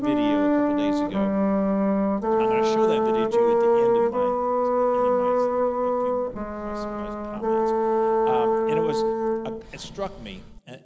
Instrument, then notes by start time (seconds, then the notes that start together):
bassoon
0.00 D4
1.13 G3
2.21 A3
3.30 A#3
4.11 B3
6.34 G#3
7.40 A3